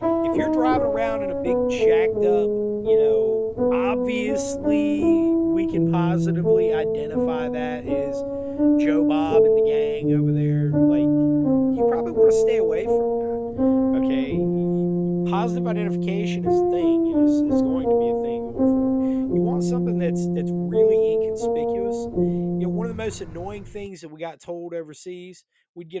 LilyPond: \new Staff \with { instrumentName = "tuba" } { \time 4/4 \tempo 4 = 84 e'8 dis'8 cis'4 b8 a8 gis4 | a4 b4 cis'8 d'8 e'4 | e4 a4 b4 cis'4 | d'4 a4 d4 d'4 |
c'8 ais8 a4 ais4 c'4 | f2. f'8 e'8 | d'8 c'8 ais4 c'4 f4~ | f4 a4 ais4 f4 | }